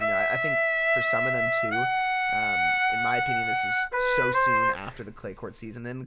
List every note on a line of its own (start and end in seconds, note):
0.00 1.71 E5
1.71 3.88 F#5
3.91 4.33 B4
4.33 4.76 C5